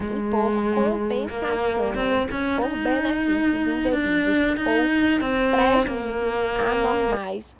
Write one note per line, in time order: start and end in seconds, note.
0.00 1.29 G#3
1.29 1.94 A#3
1.94 2.27 C4
2.31 2.61 C#4
2.61 3.92 D#4
3.92 4.57 D4
4.57 5.20 D#4
5.20 5.85 C4
5.87 7.17 A#3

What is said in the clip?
impor compensação por benefícios indevidos ou prejuízos anormais